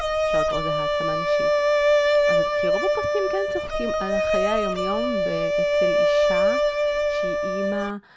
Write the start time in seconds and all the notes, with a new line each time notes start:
0.00 D#5
0.51 D5
3.69 D#5
4.75 D5